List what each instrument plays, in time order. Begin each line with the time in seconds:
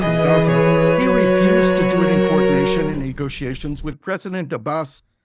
0.00 cello E3, viola G#4, violin B4 D#5
0.47 violin C#5
0.99 cello F#3, viola F#4
1.96 violin A#4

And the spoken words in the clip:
from Gaza, he refused to do it in coordination and negotiations with President Abbas,